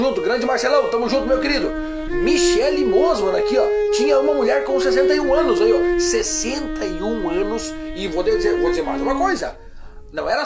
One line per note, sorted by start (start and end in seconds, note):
0.00 1.03 A#4
1.07 2.09 D#4
2.09 2.61 F4
2.63 3.13 F#4
3.13 4.68 G#4
4.68 5.20 F#4
5.20 6.24 F4
6.24 8.30 D#4
8.30 8.82 F4
8.82 9.33 C#4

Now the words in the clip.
juntos. Grande Marcelão, tamo junto, meu querido. Michele Mosman aqui, ó. Tinha uma mulher com 61 anos aí, ó. 61 anos. E vou dizer, vou dizer mais uma coisa. Não era